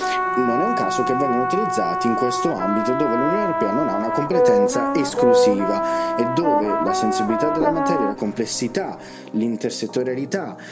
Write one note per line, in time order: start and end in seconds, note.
0.00 2.57 F#4
2.59 4.30 E4
4.30 4.70 B3
4.70 5.13 C#4
5.15 5.58 B3
5.58 6.42 E4
6.42 6.63 D4
6.66 6.86 E4
6.86 7.28 F#4
7.28 7.60 E4
7.62 7.73 D4
7.73 8.16 C#4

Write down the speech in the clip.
Non è un caso che vengano utilizzati in questo ambito dove l'Unione Europea non ha una competenza esclusiva e dove la sensibilità della materia, la complessità, l'intersettorialità